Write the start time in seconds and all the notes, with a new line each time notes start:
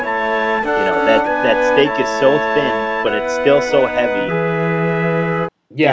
0.00 A3 E4 C#5 A5
0.63 D4 A4 F#5
0.94 C#4
1.25 B3 B4 G#5
1.83 A3 E4 C#5 A5
3.05 B3 B4 F#5
3.68 D#4
4.27 E3 G#4 E5